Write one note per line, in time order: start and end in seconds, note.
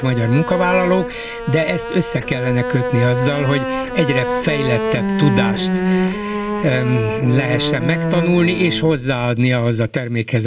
0.00 1.10 B3
1.10 2.21 A#3
2.22 3.32 B3
3.32 3.87 C4
3.88 4.43 B3
4.44 4.97 A3
4.97 5.53 G3
5.57 6.11 F#3
6.11 6.66 G#3
6.67 7.23 A3
7.23 7.78 D3
7.78 8.32 E3
8.32 8.87 A2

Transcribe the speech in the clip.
magyar munkavállalók, de ezt össze kellene kötni azzal, hogy egyre fejlettebb tudást lehessen megtanulni és hozzáadni ahhoz a termékhez,